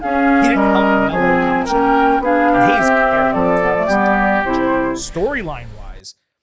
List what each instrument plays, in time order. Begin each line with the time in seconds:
0.00 bassoon C#4, clarinet C#4, oboe G#4, flute F5
0.54 bassoon G3, oboe A#4, flute D#5
1.09 bassoon F3, oboe G#4, flute G#5
1.15 clarinet C4
1.64 bassoon A#3, clarinet C#4, oboe A#4, flute G5
2.19 bassoon B3, clarinet D4, oboe G#4, flute F5
2.52 oboe G4
2.77 clarinet C4, bassoon C4, flute E5
3.32 bassoon F3, oboe A4, flute D5
3.60 clarinet B3
3.76 clarinet A3
3.86 bassoon G3, clarinet B3, oboe G4
4.43 bassoon C3, clarinet E4, flute C5